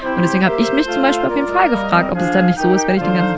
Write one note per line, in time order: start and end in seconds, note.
0.00 0.43 C3
0.00 0.43 E4
0.00 0.44 G4
0.00 0.41 C5
0.41 0.84 A#3
0.41 0.83 G4
0.41 1.29 C5
0.41 0.83 E5
0.83 1.27 A3
0.83 1.67 F4
0.83 1.28 F5
1.27 1.47 A#3
1.27 2.13 A#4
1.27 1.70 D5
1.47 1.68 G#3
1.67 2.12 G3
1.67 1.88 A#3
1.67 2.12 D#5
1.91 2.12 C4
2.12 2.54 F3
2.12 2.52 D4
2.12 2.56 G#4
2.12 2.56 F5
2.52 2.98 D#3
2.52 2.95 D#4
2.52 2.96 G4
2.52 2.96 G5
2.96 3.37 D3
2.96 3.15 F4
2.96 3.37 C5
2.96 3.37 F5
3.15 3.36 D#4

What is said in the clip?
Und deswegen habe ich mich zum Beispiel auf jeden Fall gefragt, ob es dann nicht so ist, wenn ich den ganzen Mhm.